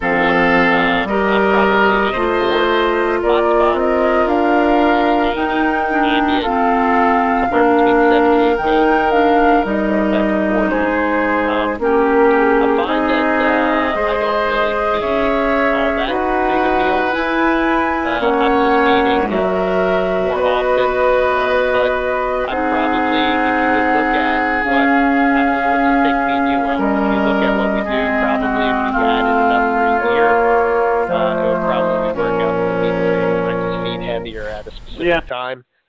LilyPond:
<<
  \new Staff \with { instrumentName = "flute" } { \time 4/4 \tempo 4 = 56 f''4 dis''2 d''8 dis''8 | f''4 g''4 f''2 | g''8 f''8 dis''4 c''4 ais'8 gis'8 | dis''2 e''4 fis''4 |
gis''4 fis''4 e''4 dis''4~ | dis''4 fis''2 f''4~ | f''4 dis''2 f''4 | cis''4 c''4 ais'2 | }
  \new Staff \with { instrumentName = "oboe" } { \time 4/4 a'4 ais'4 c''4 ais'4~ | ais'2 a'4 ais'4~ | ais'2 gis'4 g'4 | gis'4 c''4 cis''4 b'4~ |
b'4 cis''4 ais'4 b'4~ | b'4 gis'2.~ | gis'4 ais'4 gis'8 fis'8 f'4~ | f'4. dis'8 cis'2 | }
  \new Staff \with { instrumentName = "clarinet" } { \time 4/4 c'4 g'4 f'2~ | f'4 dis'8 d'8 c'4 d'4 | dis'8 d'8 dis'2 cis'4 | dis'4 gis'2 fis'4 |
e'4 cis'4 fis'2~ | fis'4 dis'2 cis'4~ | cis'2 c'2 | ais4 a4 f2 | }
  \new Staff \with { instrumentName = "bassoon" } { \time 4/4 f4 g4 a4 ais8 c'8 | d'4 dis'4 f'4 ais4 | dis4 g4 gis4 ais4 | c'4 gis4 cis'4 dis'4 |
e'4 ais4 fis4 b4~ | b4 c'2 cis'4~ | cis'4 g4 gis4 a4 | ais4 f4 ais,2 | }
>>